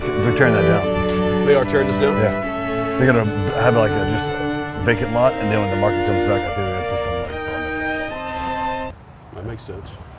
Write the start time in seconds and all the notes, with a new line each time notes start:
0.00 D3 A3 F#4 D5
0.39 E3 G4
0.81 F#3 D4 A4
1.59 G3 B4 E5
2.41 A3 C#4 A4
3.22 D3 D4 F#5
4.85 A#3 A#4 F5
5.27 C4 D#4
5.68 D4 F4
6.45 A#3 A#4 D5
7.29 D#4 D#5 G5
8.10 C4 C5 A5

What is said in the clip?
To, they're tearing that down. They are tearing this down? Yeah, they're gonna have like a just vacant lot, and then when the market comes back, I think they're gonna put some like apartments there or something. That makes sense.